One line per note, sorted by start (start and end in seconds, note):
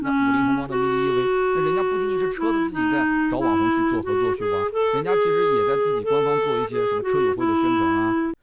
0.00 0.67 C#4
0.69 2.35 F#4
2.36 2.69 E4
2.71 3.37 D#4
3.37 4.02 E4
4.02 4.35 F#4
4.37 4.71 G#4
4.71 5.04 A4
5.04 6.02 G#4
6.02 6.69 A4
6.70 7.02 G#4
7.02 7.35 F#4
7.36 8.34 E4